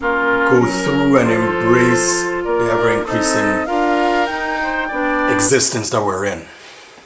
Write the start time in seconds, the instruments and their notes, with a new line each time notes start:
0.00 bassoon A#3, clarinet C#4, oboe F4, flute A#4
0.59 bassoon F#3, oboe A#4
1.20 bassoon F3, clarinet F4, oboe A4, flute C5
2.44 bassoon A#3, oboe A#4, flute D5
3.05 bassoon C4, clarinet D#4, oboe A4, flute D#5
3.66 bassoon D4, clarinet F4, oboe A#4, flute F5
4.26 clarinet D#4, bassoon D#4, flute G5
4.62 oboe C5
4.88 bassoon B3, clarinet D4, oboe D5